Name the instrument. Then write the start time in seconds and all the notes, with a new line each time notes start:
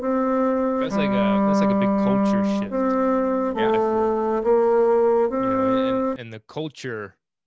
bassoon
0.00 C4
0.89 G3
2.70 C4
3.54 A3
4.43 A#3
5.29 C4